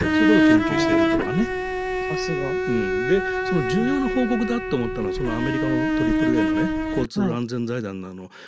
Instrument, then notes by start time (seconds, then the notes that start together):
cello
0.02 D#4
0.58 E4
1.22 F#4
5.25 D#4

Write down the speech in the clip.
そういうことを研究しているとかね。うん、でその重要な報告だと思ったのはそのアメリカの AAA のね交通安全財団の